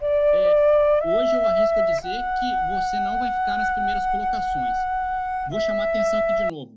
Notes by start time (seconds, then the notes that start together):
0.00 D5
1.00 E5
2.00 F#5
5.50 E5